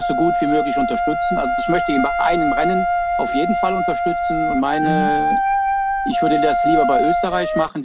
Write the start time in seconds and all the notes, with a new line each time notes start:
0.00 F5
4.63 G5
6.11 F5
7.28 D#5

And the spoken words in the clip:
so gut wie möglich unterstützen. Also ich möchte ihn bei einem Rennen auf jeden Fall unterstützen und meine, mhm. ich würde das lieber bei Österreich machen,